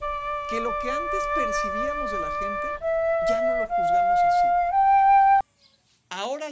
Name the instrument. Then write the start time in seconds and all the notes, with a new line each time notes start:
flute
0.00 D5
2.80 E5
3.68 F5
4.71 G5